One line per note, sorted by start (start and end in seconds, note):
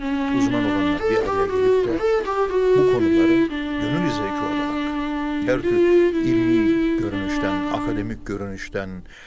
0.00 0.50 C#4
0.50 0.99 D4
0.99 1.24 A4
1.26 1.49 G4
1.49 1.86 F#4
1.89 1.99 E3
1.99 2.24 A4
2.25 2.49 G4
2.49 2.99 F#4
2.99 3.49 E4
3.49 5.62 D4
5.63 6.12 F4
6.12 7.11 E4
7.11 8.11 D4